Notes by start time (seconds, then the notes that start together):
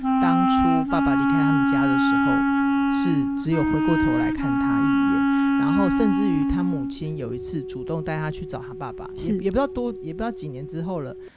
0.00 C4
0.85 C#4
3.48 D#4
4.36 C#4
6.96 F#4